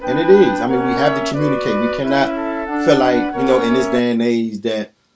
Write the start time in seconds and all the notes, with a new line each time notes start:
0.00 B3 D4 B4 G5
0.66 A#3 C#4 C#5 F#5
1.02 E5
1.32 B3 F#4 B4 D5
2.01 C#4 E4 E5
2.35 A4
2.65 D4 F#5
3.00 B4
3.32 A#3 C#4 C#5
3.69 E5